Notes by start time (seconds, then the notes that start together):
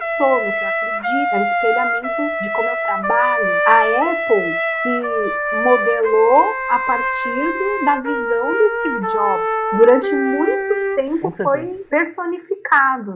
0.00 E5
1.02 F5
2.02 E5
3.02 D5
4.01 E5
5.02 D5
6.04 C5
8.05 A#4
9.02 A4
10.02 G4